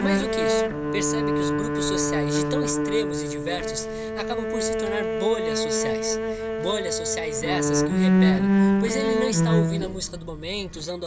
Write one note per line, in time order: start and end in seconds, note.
0.00 0.22 G3
0.22 0.70 A3
0.70 3.58 D3
3.59 7.43 A3
7.43 7.89 D3
7.89 8.37 F#3
8.38 8.86 G3
8.88 9.32 A3
9.32 9.80 E3